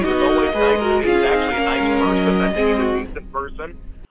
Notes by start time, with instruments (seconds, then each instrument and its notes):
0.00 cello B3, viola D#4, violin F#4 D#5
0.29 cello A#3
0.53 cello G#3, viola G#4, violin B4
0.78 viola F#4, violin A#4
1.02 cello C#4, viola F4, violin G#4 F5
1.27 cello C4, viola D#4
1.50 cello A#3, viola C#4, violin A#4
1.80 cello G#3
2.02 cello F#3, violin D#5
2.54 cello G#3, viola C4, violin G#4
2.78 violin F#4